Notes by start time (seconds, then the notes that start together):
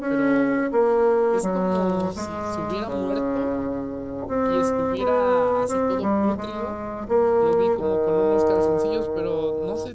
0.00 C#4
0.72 A#3
1.42 F#3
2.16 G#3
2.86 C#3
4.27 C4
4.97 B3
5.68 C4
6.01 G3
6.36 G#3
7.08 A#3
7.78 D#3